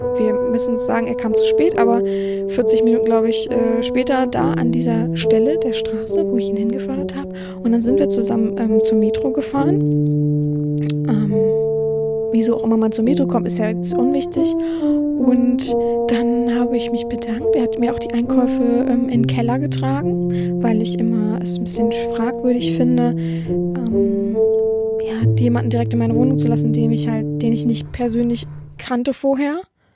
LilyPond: \new Staff \with { instrumentName = "tuba" } { \time 4/4 \tempo 4 = 69 b4. a8 g4 a4 | b4 e4 a4 g4 | fis4 g4 a4 d4~ | d4 a2 f4 |
f'8 e'8 d'8 c'8 ais2 | a8 ais8 c'4 c4 f4~ | f4 ais4 e4 f8 g8 | a4 a,4 d2 | }